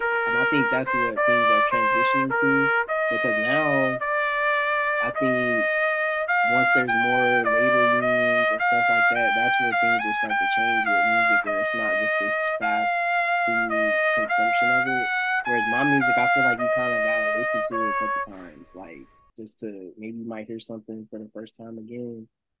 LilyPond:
\new Staff \with { instrumentName = "trumpet" } { \time 4/4 \tempo 4 = 105 ais'4. c''8 d''4 c''4 | ais'4 dis''2 d''4~ | d''4 dis''2 f''4 | g''4 d''4 dis''4 f''4 |
g''4 f''8 gis''8 g''4 f''4 | dis''2 f''2 | dis''4 f''4 fis''4 gis''4 | f''4 dis''2 cis''4 | }